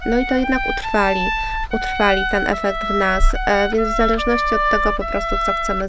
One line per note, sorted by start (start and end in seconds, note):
0.00 0.42 F#5
0.42 0.83 G5
0.83 1.66 A5
1.70 2.51 F#5
2.51 3.33 E5
3.33 3.75 F#5
3.77 4.17 E5
4.17 5.00 D5
5.00 5.83 E5